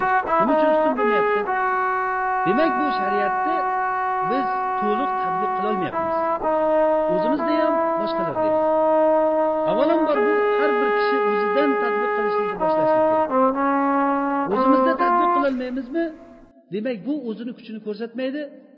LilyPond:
\new Staff \with { instrumentName = "trombone" } { \time 4/4 \tempo 4 = 124 fis'8 e'8 dis'4 gis'4 fis'4~ | fis'1~ | fis'1~ | fis'16 e'4 dis'2 e'8.~ |
e'4~ e'16 dis'2~ dis'8.~ | dis'4 gis'2.~ | gis'2 dis'4. c'8 | cis'2 c'4 f'4 | }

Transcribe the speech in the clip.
Nima uchun ustun bo'lmayapti? Demak bu shariatni biz to'liq tadbiq qilolmayapmiz o'zimizda ham boshqalarda ham. Avvalambor bu har bir kishi o'zidan tadbiq qilishlikni boshlashlik kerak. O'zimizda tadbiq qilolmaymizmi demak bu o'zini kuchini ko'rsatmaydi.